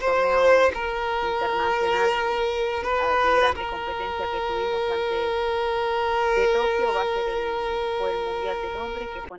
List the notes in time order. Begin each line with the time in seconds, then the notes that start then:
0.00 C5
0.74 A#4
2.83 B4
3.55 A#4